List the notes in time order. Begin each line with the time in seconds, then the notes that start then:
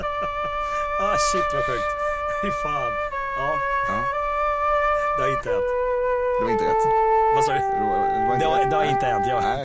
0.01 D5
3.10 C#5
4.12 D5
5.45 B4
6.47 A4
7.48 G4